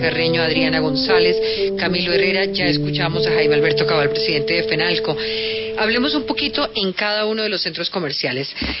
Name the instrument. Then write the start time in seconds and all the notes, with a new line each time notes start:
tuba
0.00 B3
0.54 C4
1.06 A3
1.56 G3
1.85 F#3
2.10 G3
2.59 D3
3.11 A3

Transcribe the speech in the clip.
Carreño, Adriana González, Camilo Herrera. Ya escuchamos a Jaime Alberto Cabal, presidente de FENALCO. Hablemos un poquito en cada uno de los centros comerciales.